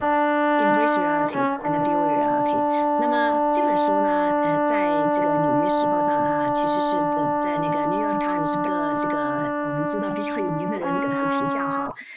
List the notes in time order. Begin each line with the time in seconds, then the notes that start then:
0.00 D4
1.32 C#4
1.62 D4
10.82 C#4